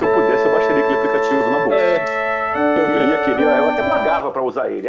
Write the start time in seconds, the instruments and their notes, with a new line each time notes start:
0.00 tuba A3, trombone E4, horn C#5, trumpet A5
1.70 trombone A4, trumpet E5
2.52 tuba D4, horn D5, trumpet F#5
2.96 tuba C#4
3.36 tuba B3, trombone D4, trumpet G5
3.79 tuba C#4, trombone E4